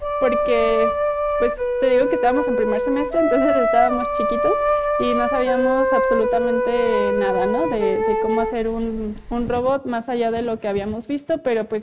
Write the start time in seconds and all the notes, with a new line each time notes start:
0.00 D5
1.57 B4
3.10 E5
3.88 D5
5.45 C5
6.21 B4
7.78 A4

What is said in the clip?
porque pues te digo que estábamos en primer semestre, entonces estábamos chiquitos y no sabíamos absolutamente nada, ¿no? De, cómo hacer un, un, robot más allá de lo que habíamos visto, pero pues